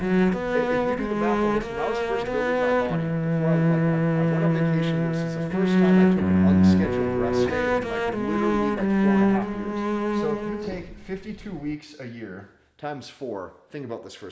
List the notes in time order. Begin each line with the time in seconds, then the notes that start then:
0.00 F#3
0.32 B3
0.98 G#3
1.62 A#3
2.26 B3
2.89 E3
5.52 F#3
6.20 F#2
6.84 B2
7.49 B3
7.82 A#3
8.13 G#3
8.79 G3
9.40 G#3